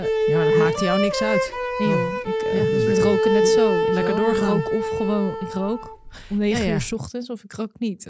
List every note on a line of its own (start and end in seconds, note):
0.00 0.74 A4
0.74 1.11 D5
1.11 1.48 C5
1.51 2.24 B4
2.24 5.94 A4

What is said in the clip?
ja, maar dat maakt jou niks uit. Nee joh, ik, uh, ja, dus met roken net zo. Weet lekker doorgaan. Ik rook of gewoon, ik rook om negen ja, uur s ochtends of ik rook niet.